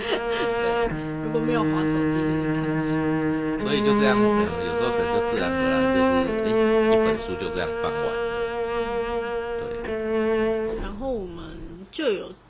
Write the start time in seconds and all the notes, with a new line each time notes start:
0.00 A#3
0.90 D#3
3.59 G#3
4.47 A#3
5.39 C4
6.26 A3
7.15 A#3
9.86 A3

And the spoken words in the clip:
对，如果没有划手机，就是看书。所以就这样，呃，有时候可能就自然而然就是哎，一本书就这样翻完了。嗯，对。然后我们就有。